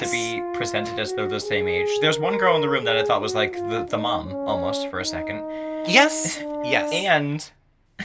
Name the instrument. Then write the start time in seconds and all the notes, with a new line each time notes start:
horn
0.00 F4
1.04 F#4
1.41 G#4
2.10 A#4
2.79 G#4
3.20 F#4
3.52 F4
3.89 D#4
4.23 C#4
4.95 D#4
6.34 D4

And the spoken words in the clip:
to be presented as though they're the same age. There's one girl in the room that I thought was like the the mom almost for a second, Yes. Yes. and